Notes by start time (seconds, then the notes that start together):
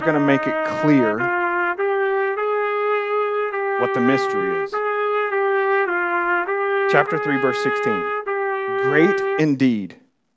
0.00 D#4
1.18 F4
1.78 G4
2.36 G#4
3.51 G4
4.72 G#4
5.30 G4
5.87 F4
6.47 G4
7.06 G#4
8.26 G4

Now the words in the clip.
going to make it clear what the mystery is. Chapter 3, verse 16. Great indeed,